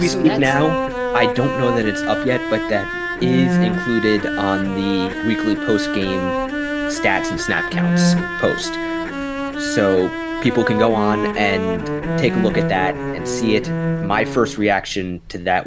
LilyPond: \new Staff \with { instrumentName = "cello" } { \time 4/4 \tempo 4 = 132 c4 c'4 b4 c'4 | d'4 e'4 f'4 f4~ | f16 f'4 d'4 ais4 dis'8.~ | dis'16 d'4 c'4 d'4 e'8.~ |
e'16 f'8. f4 f'4 e'4 | cis'4 d'4 e'4 b4 | gis4 a4 d8 e8 fis8 e8 | d8 cis8 b,4 e4 cis4 | }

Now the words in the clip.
we so speak now, I don't know that it's up yet, but that is included on the weekly post game stats and snap counts post. So people can go on and take a look at that and see it my first reaction to that